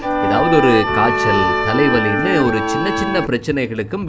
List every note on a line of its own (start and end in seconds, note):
0.00 0.82 B3
0.00 0.42 D4
0.00 2.45 D5
0.00 0.82 G5
0.43 0.83 E4
0.82 3.27 A3
0.82 1.65 F#4
0.82 1.64 A5
1.66 2.06 E4
1.66 3.27 G5
2.06 2.47 D4
2.45 3.27 E4
2.45 3.27 C#5